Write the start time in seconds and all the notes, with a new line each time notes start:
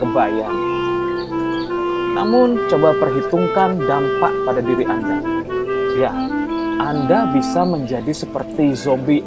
0.00 E4
0.46 F4
1.27 E4
1.66 F4
2.52 G4
3.32 A4
3.77 G4
4.61 F4
4.82 E4
5.00 D4
5.22 E4
5.46 F#4
5.65 G4
6.08 C4
6.28 D4
6.45 E4
6.89 C4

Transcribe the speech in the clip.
kebayang. Namun, coba perhitungkan dampak pada diri Anda. Ya, anda bisa menjadi seperti zombie